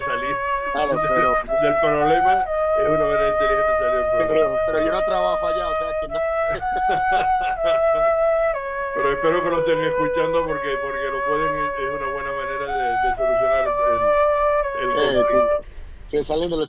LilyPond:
\new Staff \with { instrumentName = "flute" } { \time 4/4 \tempo 4 = 123 cis''2 dis''4 e''4 | fis''4 dis''2.~ | dis''1~ | dis''8 e''4 fis''2 e''8~ |
e''4. cis''2 b'8~ | b'4. cis''2~ cis''8~ | cis''2 fis''4 e''4 | d''2 cis''4 d''4 | }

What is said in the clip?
salir claro, pero, del, del, problema. Es una manera inteligente de salir del problema. Pero, pero yo no trabajo allá, o sea que no. pero espero que lo estén escuchando porque, porque lo pueden, es una buena manera de, de solucionar el, el conflicto. Eh, sí. Se salen de los